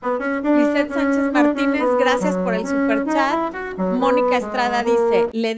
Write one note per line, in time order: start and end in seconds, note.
0.02 0.19 B3
0.19 0.41 C#4
0.43 0.87 D4
0.89 1.32 C#4
1.32 1.54 D4
1.54 1.76 C#4
1.78 2.20 B3
2.20 2.62 F#3
2.62 3.05 C#4
3.05 3.27 D#4
3.29 3.51 E4
3.52 3.74 F#4
3.77 3.98 F#3
3.98 4.40 B3
4.40 4.83 G#3
4.83 5.27 A#3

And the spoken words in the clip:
Lisette Sánchez Martínez, gracias por el super chat. Mónica Estrada dice, le